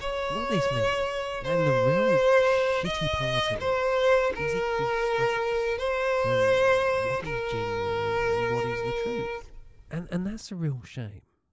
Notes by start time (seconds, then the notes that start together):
0.00 C#5
1.44 C5
2.84 D#5
3.60 C5
4.35 A#4
5.78 C5
7.25 A#4